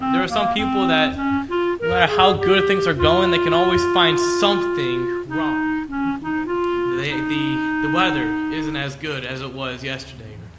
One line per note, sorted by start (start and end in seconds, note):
0.00 0.25 C4
0.28 0.56 A#3
0.56 1.14 C4
1.14 1.44 C#4
1.48 1.77 F4
1.79 2.07 A#4
2.07 2.36 G#4
2.38 2.95 G4
2.95 5.27 F4
5.27 5.86 D#4
5.88 6.17 C#4
6.21 6.45 D#4
6.45 7.04 F4
7.08 8.82 D#4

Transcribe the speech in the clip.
There are some people that, no matter how good things are going, they can always find something wrong. They, the, the weather isn't as good as it was yesterday.